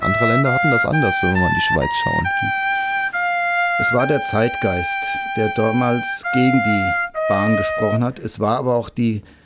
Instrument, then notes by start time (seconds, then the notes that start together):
trumpet
0.00 E5
0.44 F5
0.92 G5
1.34 A5
1.80 A#5
2.23 G5
3.12 F5
3.98 G5
6.23 F5
7.14 D#5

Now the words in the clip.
Andere Länder hatten das anders, wenn wir mal in die Schweiz schauen. Es war der Zeitgeist, der damals gegen die Bahn gesprochen hat. Es war aber auch die